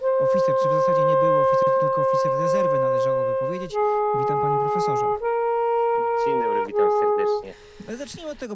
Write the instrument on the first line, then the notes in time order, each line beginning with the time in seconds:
saxophone
0.00 C5
3.70 G#4
5.20 A#4
6.70 G#4